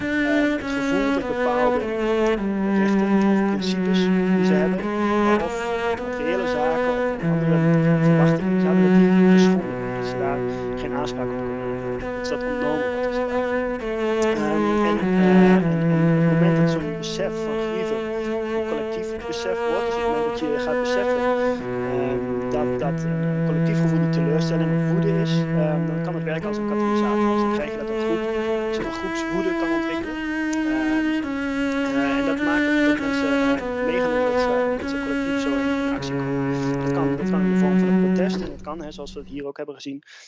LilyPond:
\new Staff \with { instrumentName = "cello" } { \time 4/4 \tempo 4 = 50 d'8 cis'8 b8 a8 g4 fis4 | gis8 ais8 b4 e4 fis4 | b,2 b4. a8 | gis8 fis8 e4 a2 |
ais4 b4 b,4 e4~ | e2 gis4 a4 | e'4 dis'4 cis'4 d'8 cis'8 | b4 cis'4 cis4 fis4 | }